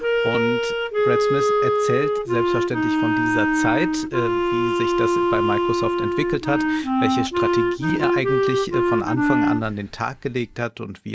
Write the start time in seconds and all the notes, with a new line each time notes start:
0.00 A#4
0.91 G#4
2.26 F4
2.70 D#4
4.11 F4
6.40 D#4
6.82 C4
7.31 F4
7.79 D#4
7.98 F4
8.22 G4
8.69 F4
9.03 D#4
9.15 D4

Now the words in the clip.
und Brad Smith erzählt selbstverständlich von dieser Zeit, äh, wie sich das bei Microsoft entwickelt hat, welche Strategie er eigentlich äh, von Anfang an an den Tag gelegt hat und wie